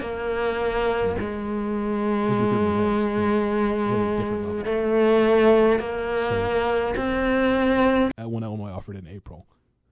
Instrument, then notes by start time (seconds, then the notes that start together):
cello
0.00 A#3
1.20 G#3
4.65 A3
5.79 A#3
6.95 C4